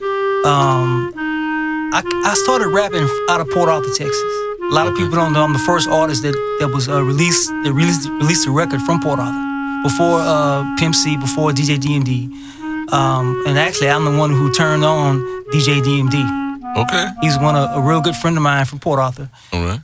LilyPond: \new Staff \with { instrumentName = "clarinet" } { \time 4/4 \tempo 4 = 105 g'4 f'4 dis'4. f'8 | g'4 gis'4 g'4 gis'4 | f'4 dis'2 gis'4 | fis'8 f'8 dis'8 cis'8 dis'4 cis'4~ |
cis'1~ | cis'2 dis'8 e'8 fis'4 | gis'4 fis'2 gis'4 | cis'4 b4 ais2 | }